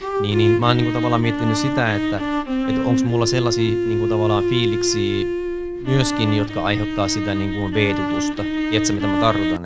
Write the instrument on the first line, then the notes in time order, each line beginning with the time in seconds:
viola
0.00 G4
0.31 F4
0.61 D#4
1.23 D4
1.85 D#4
2.18 D4
2.45 C4
3.09 F4
5.85 D4
6.49 D#4
7.72 D4
8.37 D#4
9.00 D4
9.28 D#4